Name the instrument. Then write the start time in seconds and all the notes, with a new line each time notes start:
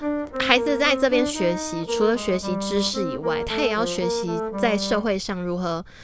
bassoon
0.00 D4
0.32 C4
0.55 A#3
0.81 C4
1.09 D4
1.33 D#4
1.86 A#3
2.13 G#3
2.41 G3
2.92 C4
3.22 A#3
3.47 A3
3.76 F3
3.99 A#3
4.26 A3
4.51 G3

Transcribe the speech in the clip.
孩子在这边学习，除了学习知识以外，他也要学习在社会上如何